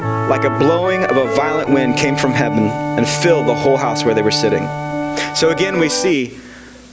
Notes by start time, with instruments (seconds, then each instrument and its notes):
0.00 tuba A2, trombone C#4, horn E4, trumpet A4
0.81 tuba F#3, trombone F#4, horn A4, trumpet D5
1.21 tuba A3, trombone C#4, trumpet E5
1.65 tuba D3, trombone D4, trumpet F#5
4.89 tuba D4
5.42 tuba C#4
5.71 tuba B3, horn B4
5.90 trumpet G5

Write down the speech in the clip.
like a blowing of a violent wind came from heaven and filled the whole house where they were sitting. So again, we see